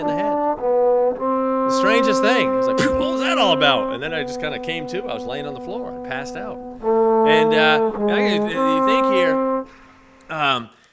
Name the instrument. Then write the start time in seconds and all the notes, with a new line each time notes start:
trombone
0.00 D4
0.59 B3
1.15 C4
3.98 B3
6.80 A3
7.96 G#3
8.52 C4